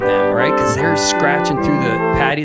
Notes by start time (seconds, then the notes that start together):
0.00 G3 B3 D4 G4
0.37 C4 A4
0.76 D4 G4 B4
1.14 F3
1.55 E3 G3 C5
1.95 A3